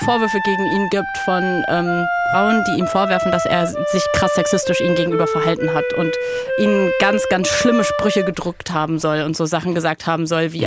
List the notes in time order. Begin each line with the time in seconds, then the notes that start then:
0.00 A5
0.94 G5
1.84 F5
2.79 E5
3.72 D5
4.62 C5
5.09 A4
5.57 B4
6.45 C5
7.41 D5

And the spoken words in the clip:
Vorwürfe gegen ihn gibt von ähm, Frauen, die ihm vorwerfen, dass er sich krass sexistisch ihnen gegenüber verhalten hat und ihnen ganz, ganz schlimme Sprüche gedruckt haben soll und so Sachen gesagt haben soll, wie,